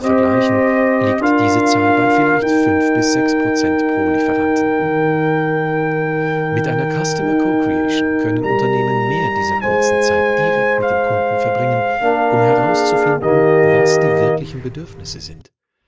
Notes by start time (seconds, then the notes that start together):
0.00 C4 G4 C5 D#5
1.19 D4 F4 A#4 F5
2.41 D#4 G5
4.79 D#3
7.21 D#4
8.42 G3 A#5
9.61 G#3 C5 G#5
10.81 F5
12.00 A#3 D4 A#4
12.65 G#4
13.20 D#3 A#3 G4 D#5